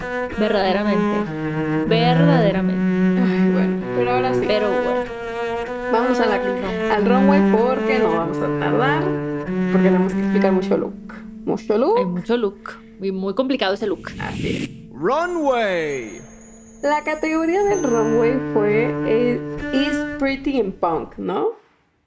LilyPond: \new Staff \with { instrumentName = "cello" } { \time 4/4 \tempo 4 = 95 b8 ais8 gis4 dis4 e4 | fis2 b,4 b4 | ais4 b4. a8 g4 | a4 d2 fis4 |
g4 a2.~ | a1~ | a1 | d2. d'4 | }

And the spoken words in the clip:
Verdaderamente. Verdaderamente. Ay, bueno, pero ahora sí. Pero bueno, Vámonos a la, al runway porque no vamos a tardar, porque tenemos que explicar mucho look. Mucho look. Hay mucho look. Y muy complicado ese look. Así es. Runway. La categoría del runway fue eh, Is Pretty in Punk, ¿no?